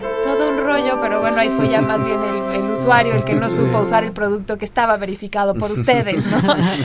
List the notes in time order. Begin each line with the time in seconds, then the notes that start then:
0.00 A3 E4 A4 C5
0.67 B3 D4 G4 D5
1.39 C4 E5
2.77 C3
3.44 F3 F4 A4